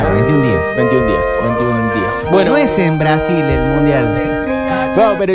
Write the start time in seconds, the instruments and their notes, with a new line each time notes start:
0.00 tuba G3, trombone G4, horn A#4, trumpet D#5
0.74 tuba A3, trombone F4, horn C5
1.49 tuba A#3, horn A#4, trumpet D5
2.23 tuba D#3, trombone D#4, trumpet G5
2.98 tuba D#4, trombone A#4, horn D#5
3.72 tuba D4
4.44 tuba C4, trombone C5, trumpet G#5